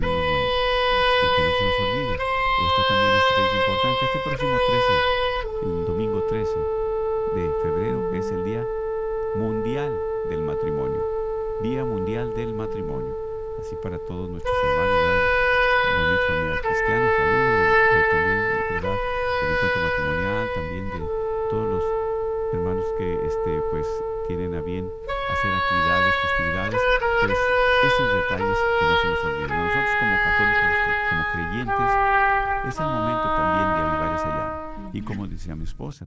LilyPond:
\new Staff \with { instrumentName = "oboe" } { \time 4/4 \tempo 4 = 55 b'2 c''2 | b'4 a'2.~ | a'1~ | a'4~ a'16 b'2 a'8.~ |
a'4~ a'16 b'2 a'8.~ | a'2. cis''4~ | cis''8 b'16 ais'16 b'4 ais'4 gis'4~ | gis'4 g'4 dis'2 | }